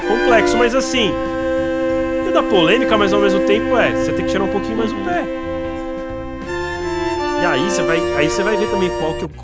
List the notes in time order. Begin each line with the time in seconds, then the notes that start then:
0.00 D4 F4 B4 G5
0.39 F5
0.72 C4 E4 C5 G5
6.46 F4 A5
6.82 E4
7.18 D4 D5
7.55 C4
7.87 A#3 A#5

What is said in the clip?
complexo, mas assim. Ia dar polêmica, mas ao mesmo tempo é. Você tem que tirar um pouquinho mais uhum. o pé. E aí você vai, aí você vai ver também qual que,